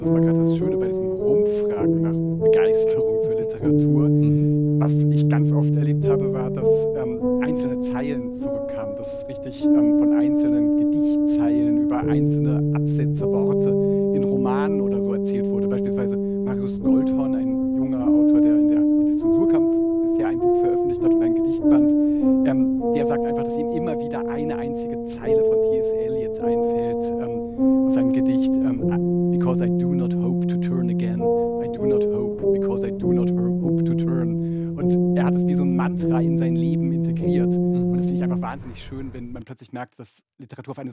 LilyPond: \new Staff \with { instrumentName = "tuba" } { \time 4/4 \tempo 4 = 50 e8 fis8 gis8 e8 a4 d4~ | d4 g8 a8 b4 cis'4 | d'2 d4 g4~ | g2 c'4 d'4 |
e'4 f'8 e'8 d'8 c'8 ais4~ | ais4 a4 ais4 c'4 | f2 ais8 gis8 g8 f8 | e4 f4 e4 f4 | }